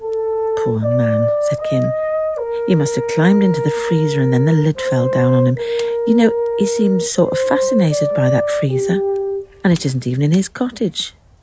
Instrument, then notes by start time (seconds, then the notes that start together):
horn
0.00 A4
0.82 D5
1.59 D#5
2.37 A#4
4.75 C5
5.56 A#4
7.16 C5
7.89 D5
8.68 G4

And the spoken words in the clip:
Poor man, said Kim. He must have climbed into the freezer and then the lid fell down on him. You know, he seemed sort of fascinated by that freezer. And it isn't even in his cottage.